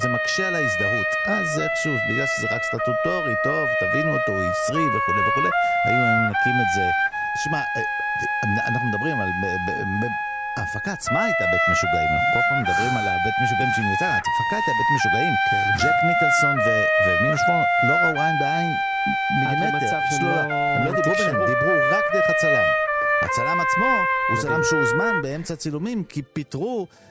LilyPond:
\new Staff \with { instrumentName = "trumpet" } { \time 4/4 \tempo 4 = 76 dis''2 e''4. dis''8~ | dis''2 cis''4 f''4 | g''4 gis''2.~ | gis''2 e''4 f''4 |
g''4. gis''8 ais''4 g''4 | f''4 dis''4 f''4 g''4~ | g''2 f''8 dis''8 d''4 | dis''4 d''8 c''4. ais'4 | }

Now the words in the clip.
זה מקשה על ההזדהות. אז איכשהו, בגלל שזה רק סטטוטורי, טוב, תבינו אותו, הוא יצרי וכולי וכולי, היו מנקים את זה. שמע, אה, אנחנו מדברים על... ההפקה עצמה הייתה בית משוגעים, אנחנו כל פעם מדברים על הבית משוגעים שהיא מיוצר, ההפקה הייתה בית משוגעים. ג'ק ניקלסון ו- ומילוש פורן לא ראו עין בעין מילימטר. למצב שהם לא הם לא דיברו. ביניהם, דיברו רק דרך הצלם. הצלם עצמו הוא מדהים. צלם שהוזמן באמצע צילומים כי פיטרו